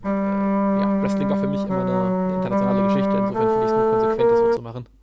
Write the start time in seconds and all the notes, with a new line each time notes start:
0.03 G3
1.68 F#3
2.49 G3
3.33 A3
4.17 A#3